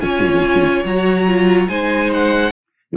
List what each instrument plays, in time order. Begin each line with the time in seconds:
0.00 cello C#4, viola F4, violin C#5 G#5
0.84 cello F#3, viola F#4, violin A#5
1.27 viola F4
1.68 cello G#3, viola D#4, violin C5 G#5
2.13 violin F#5